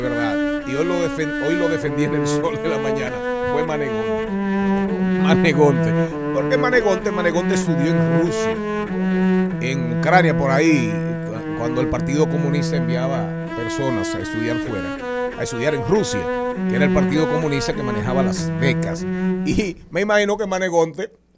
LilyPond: \new Staff \with { instrumentName = "cello" } { \time 4/4 \tempo 4 = 98 d'4 cis'4 d'4 d4 | a4 b4 a4 g4 | fis4 e4 d4 a8 gis8 | fis8 e4 a8 gis8 fis4 e8~ |
e2~ e8 dis4 e8~ | e2 e'4~ e'16 dis'8. | cis'8 b8 ais4 b4 fis4 | b8 ais8 gis8 fis8 e4 fis4 | }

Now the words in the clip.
verdad, y hoy lo, hoy lo defendí en el sol de la mañana, fue Manegonte. Manegonte. Porque Manegonte, Manegonte estudió en Rusia. en Ucrania por ahí, cu- cuando el Partido Comunista enviaba personas a estudiar fuera, a estudiar en Rusia, que era el Partido Comunista que manejaba las becas. Y me imagino que Manegonte,